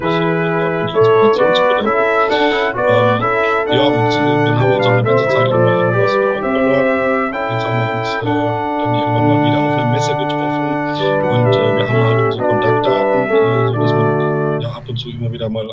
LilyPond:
<<
  \new Staff \with { instrumentName = "trumpet" } { \time 4/4 \tempo 4 = 131 b'2 cis''4 d''4 | e''4 fis''4 d''4 e''4 | fis''2 g''8 f''8 e''4 | d''2 e''2 |
g''2 fis''2~ | fis''1 | d''8 fis''8 e''2 d''4 | e''2 d''2 | }
  \new Staff \with { instrumentName = "horn" } { \time 4/4 gis'2 a'4 b'4 | a'2 b'4 a'4~ | a'2 b'4 c''4~ | c''4 b'4 c''2 |
a'1~ | a'1 | b'2 a'8 g'8 fis'4 | b'4 a'8 g'8 fis'2 | }
  \new Staff \with { instrumentName = "trombone" } { \time 4/4 e'2. fis'4 | e'4 d'8 e'8 fis'4 e'4 | d'2. c'8 e'8 | a'4 g'2. |
e'2 d'2~ | d'1~ | d'2 cis'4 d'4~ | d'4 cis'4 a2 | }
  \new Staff \with { instrumentName = "tuba" } { \time 4/4 e2 a4 b4 | cis'4 d'8 cis'8 b4 cis'4 | d'4 d4 g4 a8 g8 | f4 g4 c'2 |
cis'2 d'2 | d1 | g8 fis8 g4 a4 b8 a8 | g4 a4 d2 | }
>>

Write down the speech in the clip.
mich äh, ja für die Inspiration zu bedanken. Ähm, ja, und äh, dann haben wir uns auch eine ganze Zeit lang mal irgendwann aus den Augen verloren. Jetzt haben wir uns äh, dann irgendwann mal wieder auf einer Messe getroffen und äh, wir haben halt unsere Kontaktdaten, so dass man ja ab und zu immer wieder mal